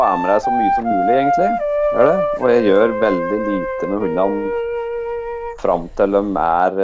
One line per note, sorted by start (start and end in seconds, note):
0.00 0.40 A5
0.42 0.82 G5
0.83 1.59 F5
1.59 2.39 D5
2.40 3.99 C5
3.99 5.59 A#4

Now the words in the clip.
være med deg så mye som mulig, egentlig. Gjør det. Og jeg gjør veldig lite med hundene fram til de er